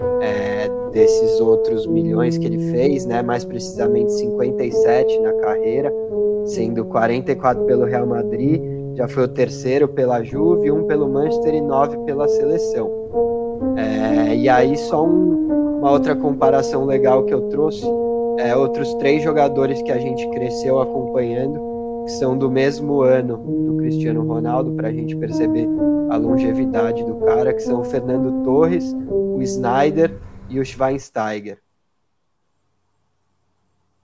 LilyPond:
\new Staff \with { instrumentName = "tuba" } { \time 4/4 \tempo 4 = 64 b4 a4 e4 fis4 | gis4 a4. gis8 fis4 | gis4 cis2 gis4 | ais4 a4 ais8 c'8 d'8 ais8 |
dis'8 d'8 c'8 ais8 gis4 ais4~ | ais1~ | ais4 dis2 dis'8 d'8 | c'8 ais8 a8 b8 c'4 g4 | }